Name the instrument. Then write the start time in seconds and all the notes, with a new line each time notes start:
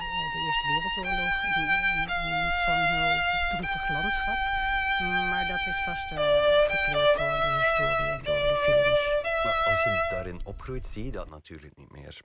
violin
0.00 A#5
1.03 G5
2.08 F5
3.62 G5
6.17 D5
6.69 G5
6.94 D5
7.17 E5
8.25 D5
9.24 E5